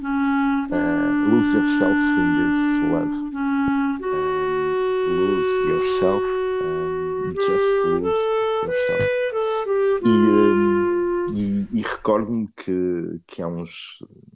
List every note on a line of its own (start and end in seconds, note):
0.00 0.67 C#4
0.68 3.32 D4
3.32 3.98 C#4
3.99 7.32 F#4
7.34 8.01 G4
8.01 8.67 A4
8.67 9.32 B4
9.32 9.65 A4
9.65 9.99 G4
10.01 11.34 F4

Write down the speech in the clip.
uh, lose yourself in this love. Um, lose yourself, um, just lose yourself. E, um, e, e recordo-me que, que há uns